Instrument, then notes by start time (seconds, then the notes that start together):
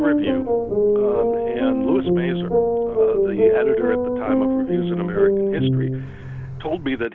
tuba
0.00 D4
0.25 C4
0.46 A#3
0.69 G#3
1.15 A#3
1.58 C4
2.05 F3
2.50 A#3
2.94 A3
3.13 G3
3.37 A3
3.80 B3
4.26 C4
4.68 F3
5.15 G3
5.57 C3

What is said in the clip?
review, um, and Louis Masur, uh, the editor at the time of Reviews in American History, told me that